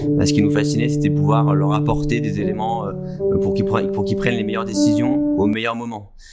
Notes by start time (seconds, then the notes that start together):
0.00 D3
2.41 F#3
3.18 G3
4.73 D4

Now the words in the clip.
bah, ce qui nous fascinait c'était pouvoir leur apporter des éléments pour qu'ils pour qu'ils prennent les meilleures décisions au meilleur moment